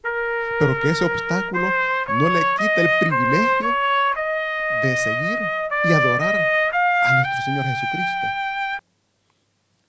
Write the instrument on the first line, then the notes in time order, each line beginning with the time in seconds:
trumpet
0.04 A#4
1.53 C5
2.06 C#5
2.58 D#5
3.10 C5
3.62 C#5
4.15 D#5
5.70 D5
6.19 D#5
6.72 F5
7.24 G5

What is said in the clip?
Pero que ese obstáculo no le quita el privilegio de seguir y adorar a nuestro Señor Jesucristo.